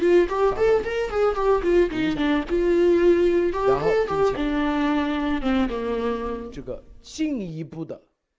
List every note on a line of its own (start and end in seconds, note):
0.00 0.27 F4
0.29 0.56 G4
0.56 0.83 A4
0.84 1.10 A#4
1.10 1.35 G#4
1.35 1.62 G4
1.62 1.89 F4
1.90 2.16 D#4
2.16 2.43 D4
2.49 3.52 F4
3.52 3.79 G4
3.81 4.07 A4
4.07 4.34 G4
4.36 5.41 D4
5.41 5.68 C4
5.69 6.50 A#3